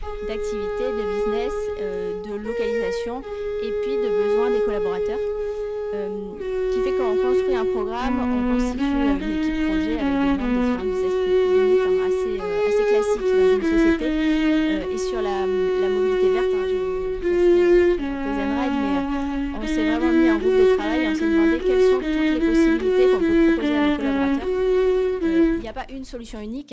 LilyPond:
\new Staff \with { instrumentName = "viola" } { \time 4/4 \tempo 4 = 75 gis'2. ais'4 | gis'1 | fis'2 b4 cis'8 dis'8~ | dis'8 cis'8 b8 fis'2 gis'8~ |
gis'8 fis'8 e'8 dis'4 fis'4.~ | fis'4. f'4 cis'4.~ | cis'8 dis'8 e'8 fis'8 dis'8 e'8 fis'8 dis'8 | e'8 fis'8 e'8 d'8 cis'8 fis'4 e'8 | }